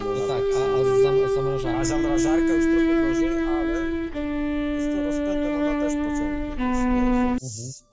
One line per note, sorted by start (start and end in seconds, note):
0.00 1.64 G4
1.64 4.11 E4
4.13 6.57 D4
6.57 7.38 B3